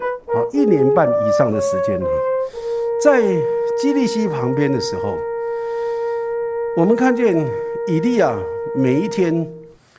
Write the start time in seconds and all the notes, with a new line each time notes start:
0.00 B4
0.27 A#4
0.54 G#4
1.01 D5
1.52 C#5
2.00 C5
2.53 A#4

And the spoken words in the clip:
好，一年半以上的时间哈，在基利西旁边的时候，我们看见以利亚每一天